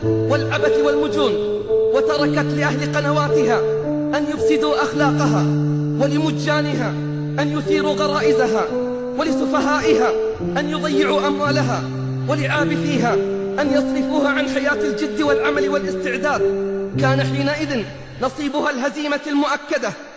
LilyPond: \new Staff \with { instrumentName = "tuba" } { \time 4/4 \tempo 4 = 110 a,4 a4 gis4 a4 | d2 a4 d'4 | a4 d2.~ | d2 g4 a4 |
b4 c'4 a4 f4 | g4 c2 e4 | g4 c'2 gis4 | a8 g8 fis4 g4 c4 | }